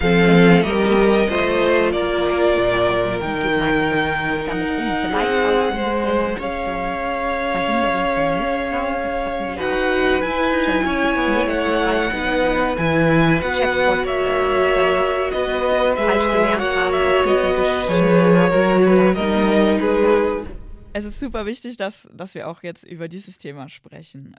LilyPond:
<<
  \new Staff \with { instrumentName = "violin" } { \time 4/4 \tempo 4 = 94 f''4 dis''2 d''4~ | d''4 g''2 fis''4~ | fis''2 f''2~ | f''2. fis''4 |
gis''2 fis''2 | gis''4 fis''4 e''2 | dis''4 e''4 fis''8 e''8 dis''4 | cis''2 dis''4 b'4 | }
  \new Staff \with { instrumentName = "violin" } { \time 4/4 a'4 ais'4 c''4 ais'4~ | ais'1 | gis'4 c''4 cis''2~ | cis''2. b'4~ |
b'4 cis''2 b'4~ | b'2 cis''2 | b'2 cis''4. b'8~ | b'4 ais'8 b'8 ais'4 gis'4 | }
  \new Staff \with { instrumentName = "viola" } { \time 4/4 c'4 g'4 f'2~ | f'4 dis'2.~ | dis'4 gis'2.~ | gis'2. fis'4 |
e'2. dis'4 | e'4 fis'2.~ | fis'4 gis'4 fis'2 | gis'4 fis'4 dis'2 | }
  \new Staff \with { instrumentName = "cello" } { \time 4/4 f4 g4 a4 ais4 | ais,4 dis2 dis'4 | c'4 gis4 cis'2~ | cis'2. dis'4 |
e'8 dis'8 cis'8 b8 a4 b4 | e4 b4 ais2 | b4 gis4 ais4 b4 | f4 fis4 g4 gis4 | }
>>